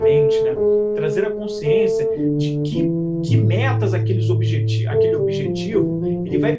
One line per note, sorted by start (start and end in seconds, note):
0.00 0.54 A3
0.55 1.63 G#3
1.63 2.15 A3
2.15 2.70 D3
2.74 3.28 E3
3.28 4.91 A2
4.91 5.17 A3
5.17 5.43 G3
5.43 5.71 F3
5.73 6.00 E3
6.00 6.28 F3
6.30 6.55 D3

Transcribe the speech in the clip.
mente, né? Trazer a consciência de que que metas aqueles objeti aquele objetivo ele vai